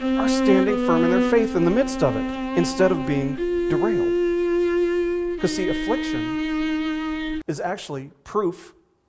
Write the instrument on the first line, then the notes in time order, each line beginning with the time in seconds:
viola
0.00 C4
0.66 B3
1.34 C4
3.37 F4
5.38 D#4